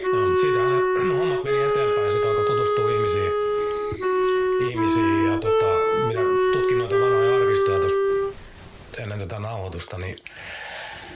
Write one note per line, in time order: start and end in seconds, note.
0.00 1.43 F#4
1.43 3.96 G#4
3.98 4.71 F#4
4.73 5.41 E4
5.41 6.13 A4
6.13 6.85 F#4
6.88 8.33 G4